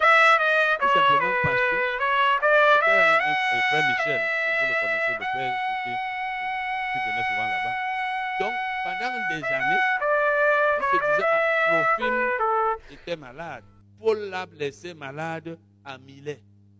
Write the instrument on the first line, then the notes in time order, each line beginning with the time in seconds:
trumpet
0.00 E5
0.39 D#5
0.80 C#5
1.20 B4
1.99 C#5
2.41 D5
2.81 E5
3.19 F#5
3.98 E5
5.20 F#5
9.41 E5
9.59 F#5
10.00 D5
10.80 C#5
11.00 D5
11.20 E5
12.00 B4
12.39 A4